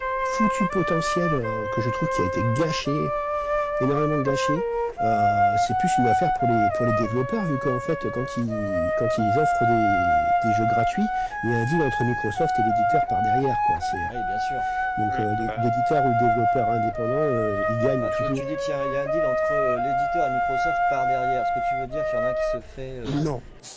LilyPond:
\new Staff \with { instrumentName = "flute" } { \time 4/4 \tempo 4 = 85 c''4 d''4 c''2 | d''2 c''8 ais'8 f''4 | fis''4 f''8 dis''8 cis''2 | dis''4 f''2~ f''8 fis''8 |
gis''4. fis''8 f''8 fis''8 gis''8 fis''16 gis''16 | fis''2 f''2 | dis''2 cis''4 dis''4 | f''2. dis''4 | }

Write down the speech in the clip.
foutu potentiel que je trouve qui a été gâché, énormément gâché. Euh, c'est plus une affaire pour les pour les développeurs vu qu'en fait quand ils quand ils offrent des, des jeux gratuits il y a un deal entre Microsoft et l'éditeur par derrière quoi c'est Oui, bien sûr. donc Mm, euh, bah. l'éditeur ou le développeur indépendant, euh, il gagne Ah, tu, toujours. tu dis qu'il y, a un- il y a un deal entre euh, l'éditeur et Microsoft par derrière. Ce que tu veux dire qu'il y en a un qui se fait. euh, Non,